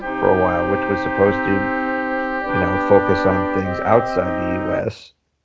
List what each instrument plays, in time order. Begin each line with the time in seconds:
0.00 bassoon C3, clarinet D#4, oboe G4, flute C5
1.23 bassoon C4
2.41 bassoon B3, clarinet D4, flute D5
3.62 bassoon C4, clarinet C4, flute D#5
4.21 clarinet D#4